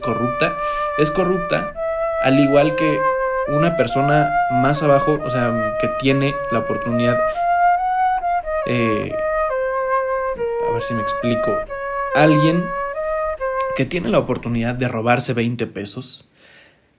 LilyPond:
\new Staff \with { instrumentName = "flute" } { \time 4/4 \tempo 4 = 139 d''1 | e''2 c''2 | d''8 e''8 f''2 cis''4 | dis''2 cis''2 |
dis''4 f''4 fis''4 f''8 dis''8 | cis''4 dis''4 c''2 | ais'4 cis''4 dis''4 cis''4 | c''4 cis''4 dis''4 c''4 | }